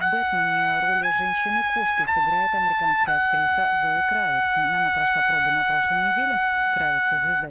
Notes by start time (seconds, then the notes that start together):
0.00 F#5
1.03 G#5
2.06 A5
3.07 F#5